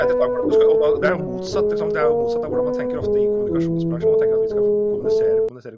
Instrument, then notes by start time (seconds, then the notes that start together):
tuba
0.00 B3
0.49 A3
1.01 F#3
1.51 G#3
1.98 A#3
2.50 B3
3.01 G#3
3.48 E3
4.00 A3
4.49 G#3
5.02 A3